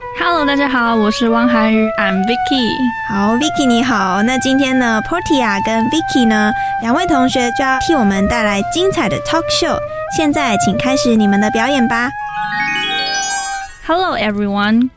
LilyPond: \new Staff \with { instrumentName = "flute" } { \time 4/4 \tempo 4 = 140 b'2 cis''4 d''4 | e''4 fis''4 a''2 | f''4 g''2. | a''2 g''2 |
f''4 g''2 dis''4 | f''8 dis''8 d''2 dis''8 g''8 | f''4 d''4 g''2 | gis''2 g''2 | }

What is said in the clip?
Hello，大家好，我是汪涵宇，I'm Vicky。好，Vicky 你好。那今天呢，Portia 跟 Vicky 呢两位同学就要替我们带来精彩的 talk show。现在请开始你们的表演吧。Hello, everyone.